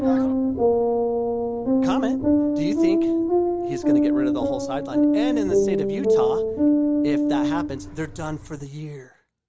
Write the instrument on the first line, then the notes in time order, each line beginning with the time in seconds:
tuba
0.00 C4
0.58 A#3
1.65 C4
2.22 D4
2.75 E4
3.29 F4
3.83 D4
4.40 C#4
4.92 D4
5.49 G3
6.03 A3
6.56 D4